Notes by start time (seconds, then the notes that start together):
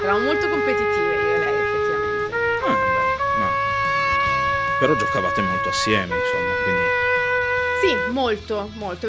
0.00 G#4
2.31 A#4
2.61 C5
3.18 C#5
6.09 B4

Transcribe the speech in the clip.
Eravamo molto competitive io e lei, effettivamente. Eh beh, ma... Però giocavate molto assieme, insomma, quindi... Sì, molto, molto.